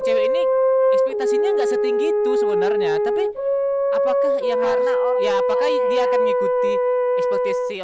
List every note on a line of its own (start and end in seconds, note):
0.00 1.09 C5
1.09 3.31 G#4
3.35 4.41 C#5
4.41 7.74 B4